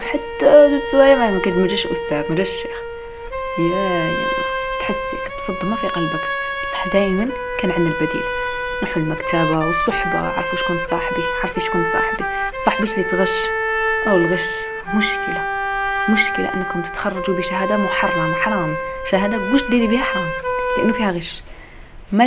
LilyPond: \new Staff \with { instrumentName = "oboe" } { \time 4/4 \tempo 4 = 91 ais'1~ | ais'4 c''2. | cis''2. b'4~ | b'2 c''8 d''8 g'8 c''8~ |
c''8 b'4 a'4 g'8 c''8 a'8~ | a'2~ a'8 g'4.~ | g'2 c''2~ | c''4 b'4 c''4 b'4 | }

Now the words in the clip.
حتى تسوي ما ما جاش أستاذ ما جاش شيخ. يا يما تحس بصدمة في قلبك. بصح دائما كان عندنا البديل. نحو المكتبة والصحبة عرفوا شكون صاحبي عرفي شكون صاحبي. صاحبيش اللي تغش. أو الغش مشكلة. مشكلة أنكم تتخرجوا بشهادة محرمة حرام. شهادة قوش ديري بها حرام. لأنه فيها غش. ما